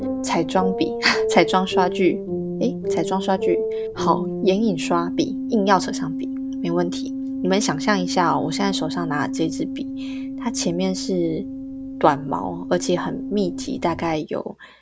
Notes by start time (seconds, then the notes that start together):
0.00 C4
0.58 A#3
1.11 A3
1.70 G3
2.26 F3
2.82 G3
3.38 A3
3.97 F3
4.53 C4